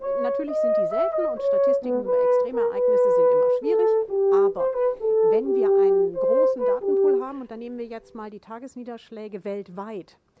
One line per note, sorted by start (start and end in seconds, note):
0.00 0.45 C#5
0.47 0.90 D#5
0.90 1.12 E5
1.12 1.35 D#5
1.36 1.81 C#5
1.82 2.04 B3
2.04 2.50 B4
2.53 2.72 A#4
2.72 3.62 B4
3.62 4.07 A4
4.08 4.54 G4
4.56 4.73 C5
4.73 4.96 B4
5.00 5.44 A4
5.44 6.12 G4
6.14 6.57 C5
6.57 6.80 B4
6.81 7.26 G4